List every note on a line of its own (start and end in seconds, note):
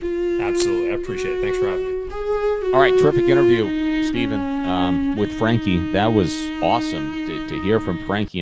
0.01 1.04 F4
1.04 2.08 F#4
2.10 2.61 G#4
2.61 3.11 F#4
3.11 3.62 F4
3.62 4.14 D#4
4.14 5.16 C#4
5.16 8.26 D#4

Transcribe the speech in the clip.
Absolutely, I appreciate it. Thanks for having me. All right, terrific interview. Stephen, um, with Frankie. That was awesome to, to hear from Frankie.